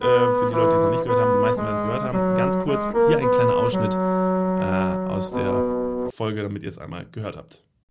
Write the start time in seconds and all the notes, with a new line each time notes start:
0.00 B3
0.51 E3
1.06 B3
1.55 G#3
2.12 F#3
2.67 G#3
2.93 A#3
3.20 B3
3.71 F#3
5.30 B2